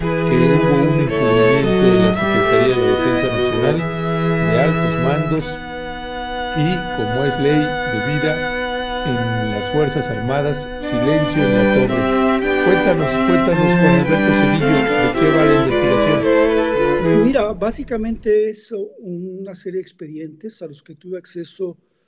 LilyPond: <<
  \new Staff \with { instrumentName = "violin" } { \time 4/4 \tempo 4 = 111 b'2 cis''4 dis''4 | e''4 dis''2 e''4~ | e''2 fis''2~ | fis''1~ |
fis''1~ | fis''4 g''4 e''4 g''4 | e''4 a''4 g''4 f''4 | e''4 d''4 c''8 b'4. | }
  \new Staff \with { instrumentName = "violin" } { \time 4/4 gis'2 a'2 | b'1~ | b'1~ | b'1~ |
b'1 | d''4 b'4 g'2~ | g'4 c''4 b'4 a'4 | g'8 a'8 b'4 a'4. gis'8 | }
  \new Staff \with { instrumentName = "viola" } { \time 4/4 e'2. fis'4 | g'4 fis'8 e'8 fis'8 a'8 gis'4~ | gis'2 dis'2~ | dis'1~ |
dis'1 | d'2 c'4 d'4 | c'4 f'8 e'8 d'4 c'8 d'8 | e'4 f'8 e'4. f'8 e'8 | }
  \new Staff \with { instrumentName = "cello" } { \time 4/4 e2 a4 fis4 | g8 a8 b4 b,4 e4~ | e2 b2~ | b1~ |
b1~ | b4 g4 c'4 b4 | c'4 f4 g4 a8 b8 | c'4 gis4 a4 d8 e8 | }
>>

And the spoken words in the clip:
que hubo un encubrimiento de la Secretaría de la Defensa Nacional, de altos mandos, y como es ley de vida, en las Fuerzas Armadas, silencio en la torre. Cuéntanos, cuéntanos, Juan Alberto Cedillo, ¿de qué va la investigación? Pues mira, básicamente es una serie de expedientes a los que tuve acceso